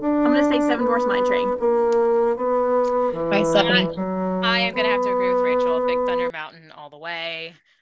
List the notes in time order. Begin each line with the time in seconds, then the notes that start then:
0.00 D4
0.77 B3
1.59 A#3
2.36 B3
3.13 E3
3.96 F#3
4.72 B3